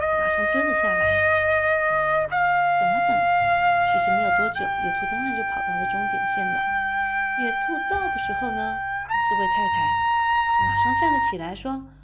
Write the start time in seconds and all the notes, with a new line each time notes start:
0.00 D#5
2.31 F5
4.54 G5
9.08 A#5